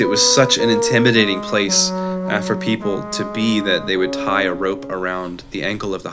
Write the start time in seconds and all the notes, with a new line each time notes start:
0.00 B3
0.57 A#3
1.13 G#3
1.66 F#3
2.79 G#3
3.91 C#3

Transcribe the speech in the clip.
it was such an intimidating place uh, for people to be that they would tie a rope around the ankle of the